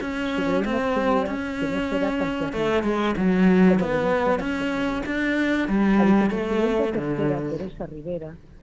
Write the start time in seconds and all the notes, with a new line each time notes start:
0.00 C#4
0.64 C4
1.26 C#4
2.52 A3
2.82 G#3
3.17 F#3
3.79 B3
4.39 C#4
5.05 D4
5.68 G3
6.30 A3
6.94 D3